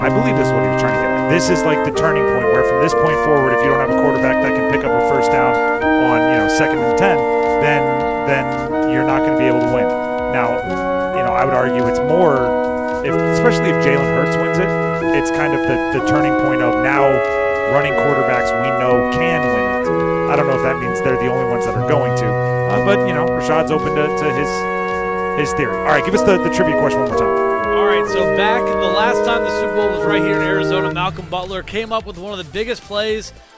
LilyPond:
<<
  \new Staff \with { instrumentName = "trumpet" } { \time 4/4 \tempo 4 = 62 c''2 dis''4 d''4 | dis''4 f''4 g''4 f''4~ | f''4 fis''2.~ | fis''4. e''2 gis''8~ |
gis''8 fis''4 e''2 dis''8~ | dis''8 cis''2 dis''4.~ | dis''8 cis''2~ cis''8 dis''4 | cis''4 dis''8 cis''8 b'4 ais'4 | }
  \new Staff \with { instrumentName = "horn" } { \time 4/4 g'4. a'8 ais'8 c''8 ais'4~ | ais'8 a'8 ais'2.~ | ais'2 b'4 cis''4 | b'1~ |
b'8 c''4 cis''2 b'8~ | b'4. ais'4 b'4.~ | b'8 ais'2. gis'8 | g'8 gis'8 ais'4. gis'4 g'8 | }
  \new Staff \with { instrumentName = "trombone" } { \time 4/4 dis'2 g'8 f'4. | dis'4 d'4 dis'4 d'4~ | d'4 dis'2 cis'8 fis'8 | e'8 dis'4 gis'2 e'8~ |
e'8 fis'4 gis'4 fis'4.~ | fis'8 gis'4 fis'2~ fis'8~ | fis'2~ fis'8 e'8 dis'4 | e'4 dis'2. | }
  \new Staff \with { instrumentName = "tuba" } { \time 4/4 c4 c'4 g8 a8 ais4 | c'4 ais4 dis'4 ais4~ | ais4 dis'4 b4 fis4 | b4. e2 e'8~ |
e'8 dis'4 cis'4 ais4 b8~ | b8 e4 fis4 b,4 b8~ | b8 fis2~ fis8 b4 | ais8 gis8 g4 gis4 dis4 | }
>>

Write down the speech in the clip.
I believe this is what he was trying to get at. This is like the turning point where from this point forward, if you don't have a quarterback that can pick up a first down on you know second and ten, then then you're not going to be able to win. Now, you know, I would argue it's more if especially if Jalen Hurts wins it, it's kind of the the turning point of now running quarterbacks we know can win it. I don't know if that means they're the only ones that are going to, uh, but you know, Rashad's open to, to his his theory. All right, give us the, the trivia question one more time. All right, so back the last time the Super Bowl was right here in Arizona, Malcolm Butler came up with one of the biggest plays